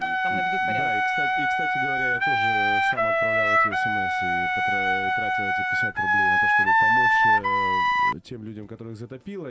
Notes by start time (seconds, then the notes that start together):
0.00 F#5
2.20 G5
2.96 E5
3.71 F#5
5.95 G#5
6.66 A5
7.43 B5